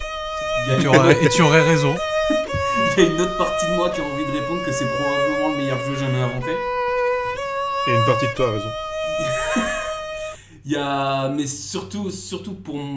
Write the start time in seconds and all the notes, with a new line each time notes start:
0.00 D#5
1.00 B4
1.96 D#5
2.48 C#5
2.98 D#5
3.92 C#5
6.41 B4
7.36 C#5
8.36 D#5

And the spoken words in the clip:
Y, a, et tu, aurais, et tu aurais raison. il y a une autre partie de moi qui a envie de répondre que c'est probablement le meilleur jeu jamais inventé. Et une partie de toi a raison. Il y a, mais surtout, surtout pour,